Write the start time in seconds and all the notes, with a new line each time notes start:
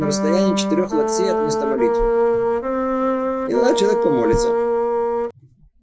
0.00 G3
0.89 A3
1.76 A#3
2.61 C4
3.53 A#3